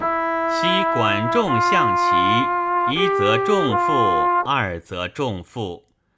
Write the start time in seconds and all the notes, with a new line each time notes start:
0.00 E4
1.46 F4
2.95 G4
3.71 F4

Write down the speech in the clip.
：“昔管仲象棋，一则重负，二则重负，